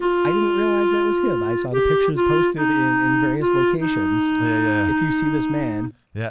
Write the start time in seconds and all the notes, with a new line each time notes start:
0.00 F4
1.71 G4
2.13 F4
2.54 D#4
3.38 F4
3.77 D#4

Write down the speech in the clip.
I didn't realize that was him. I saw the pictures posted in, in various locations. yeah, yeah, yeah. If you see this man, yeah.